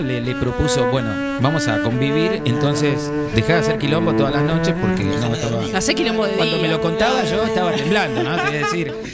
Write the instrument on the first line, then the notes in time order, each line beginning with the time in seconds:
cello
0.00 D4
0.25 C#4
0.48 B3
0.97 C#4
1.42 D4
1.92 A3
2.38 D3
3.31 A3
3.80 A2
4.27 D3
4.52 E3
4.76 F#3
5.00 D3
5.23 A3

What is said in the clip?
le, le propuso, bueno, vamos a convivir, entonces dejá de hacer quilombo todas las noches porque no estaba... Hace quilombo de Cuando día. me lo contaba yo estaba temblando, ¿no? Te voy a decir,